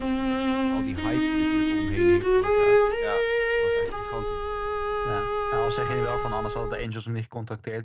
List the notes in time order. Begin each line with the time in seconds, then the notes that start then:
0.00 C4
0.97 D#4
1.96 F4
2.21 F#4
2.43 G#4
2.92 A#4
3.91 G#4